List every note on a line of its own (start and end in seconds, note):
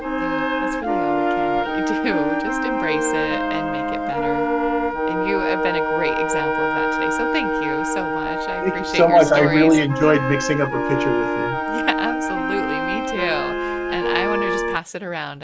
0.00 0.84 C4
0.00 0.82 D#4
0.00 0.82 C5
0.00 0.82 G#5
0.82 1.65 D4
0.82 1.66 F4
0.82 2.47 A#4
0.82 1.64 F5
1.64 2.06 D#4
1.64 4.11 D#4
1.64 3.28 G5
2.07 2.44 D4
2.44 2.85 C4
2.44 4.12 C5
2.86 3.28 A#3
3.28 4.11 G#3
3.28 4.93 F5
4.11 4.92 A#3
4.11 4.93 D4
4.11 9.87 A#4
4.92 8.21 D#3
4.92 10.70 D#4
4.92 9.87 G5
8.23 9.05 D#4
9.05 9.87 D4
9.87 10.70 C4
9.87 10.70 C5
9.87 11.51 G#5
10.70 11.50 D4
10.70 11.53 F4
10.70 12.34 A#4
11.50 12.32 D#4
11.50 13.14 D#4
11.50 13.15 G5
12.33 13.14 C4
12.33 13.98 C5
13.14 13.96 G#3
13.14 14.77 F4
13.14 14.77 G#5
13.98 14.77 A#3
13.98 14.77 D5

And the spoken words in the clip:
Yeah, that's really all we can really do. Just embrace it and make it better. And you have been a great example of that today. So thank you so much. I Thank appreciate you so much. stories. I really enjoyed mixing up a picture with you. Yeah, absolutely. Me too. And I want to just pass it around.